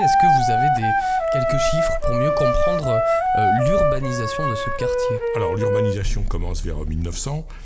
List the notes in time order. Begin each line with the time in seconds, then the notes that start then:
0.00 G5
0.38 F#5
0.81 G5
1.00 F#5
1.19 E5
2.01 D5
2.82 E5
3.20 F#5
3.58 D5
4.01 C#5
4.78 B4
5.19 A#4
5.58 B4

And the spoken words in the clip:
Est-ce que vous avez des, quelques chiffres pour mieux comprendre l'urbanisation de ce quartier? Alors l'urbanisation commence vers 1900.